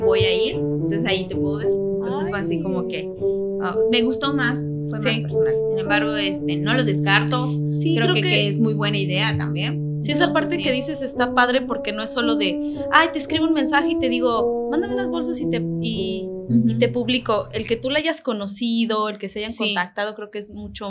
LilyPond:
\new Staff \with { instrumentName = "tuba" } { \time 4/4 \tempo 4 = 113 a4 d8 e8 fis8 d8 g4~ | g8 e8 fis4 g4 a4 | d2 a4 d'4 | d1~ |
d2. d'4 | cis'4 b4 cis'4 d'4 | cis'4 dis'4 e'4 ais4 | b4 e4 fis4 b,4 | }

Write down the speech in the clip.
Voy a ir, entonces ahí te puedo ver. Entonces fue así como que ah, me gustó más, fue más personal. Sin embargo, este, no lo descarto. Sí, creo, que, que, es muy buena idea también. Sí, esa parte que dices está padre porque no es solo de, ay, te escribo un mensaje y te digo, mándame unas bolsas y te, y, te publico. El que tú la hayas conocido, el que se hayan contactado, creo que es mucho